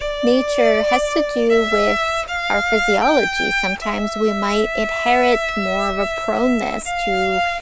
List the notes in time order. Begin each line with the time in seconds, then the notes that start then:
0.00 D5
1.49 E5
2.28 F5
3.00 G5
3.80 E5
6.85 F5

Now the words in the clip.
Nature has to do with our physiology. Sometimes we might inherit more of a proneness to